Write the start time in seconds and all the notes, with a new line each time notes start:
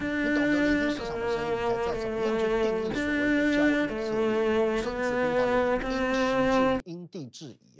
0.00 D4
0.97 A#3
1.93 A3
2.94 D4
3.88 A3
4.83 B3
5.82 C4